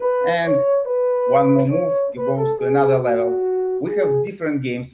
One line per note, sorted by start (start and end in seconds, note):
0.00 0.41 B4
0.44 0.85 C#5
0.85 1.69 B4
1.69 2.12 C#5
2.15 2.37 B4
2.37 2.58 A4
2.58 2.98 G#4
2.98 3.84 F#4
3.85 4.27 G#4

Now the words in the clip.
and one more move, it goes to another level. We have different games.